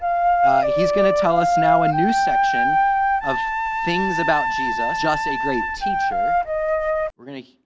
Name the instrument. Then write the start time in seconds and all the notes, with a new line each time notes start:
flute
0.00 F5
0.62 D5
1.27 F5
1.91 G5
3.20 A5
5.80 G5
6.11 F5
6.45 D#5